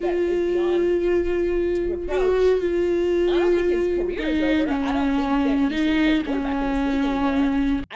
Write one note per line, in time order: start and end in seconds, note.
0.00 2.08 F4
2.08 2.60 F#4
2.60 4.17 F4
4.18 4.67 D#4
4.67 5.70 C#4
5.70 6.22 D#4
6.25 7.82 C#4